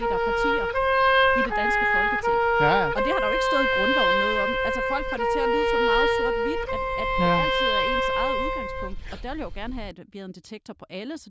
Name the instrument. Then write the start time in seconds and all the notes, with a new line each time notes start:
oboe
0.00 A#4
0.73 C5
1.49 G#4
2.22 A#4
2.96 C5
5.18 A#4
6.67 C5